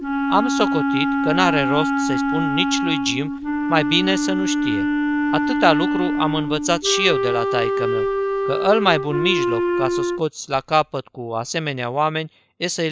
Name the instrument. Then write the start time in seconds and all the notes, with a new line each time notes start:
clarinet
0.00 C#4
3.41 D4
6.81 G4
9.09 F4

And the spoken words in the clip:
Am socotit că n-are rost să-i spun nici lui Jim, mai bine să nu știe. Atâta lucru am învățat și eu de la taică meu, că îl mai bun mijloc ca să scoți la capăt cu asemenea oameni e să-i